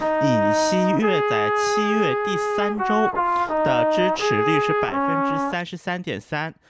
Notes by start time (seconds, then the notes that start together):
0.00 D#4
1.01 G#4
2.78 F#4
3.15 F4
3.49 D#4
4.19 G#4
4.90 C#4